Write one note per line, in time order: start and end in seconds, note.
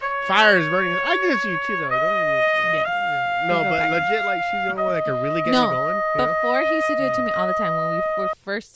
0.01 1.90 C#5
1.90 2.84 D#5
2.84 4.75 F5
4.77 8.33 D#5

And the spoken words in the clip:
fire is burning. I give it to you too, though. Don't even. Yes. Yeah. No, but legit, like she's the only one that could really get no, me going. You know? before he used to do it to me all the time when we were first